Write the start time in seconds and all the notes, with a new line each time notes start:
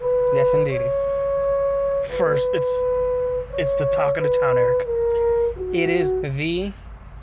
0.00 B4
0.69 C#5
2.09 B4
3.50 C#5
4.17 B4
4.85 A#4
5.56 F#4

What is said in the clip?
Yes, indeed. First, it's it's the talk of the town, Eric. It is the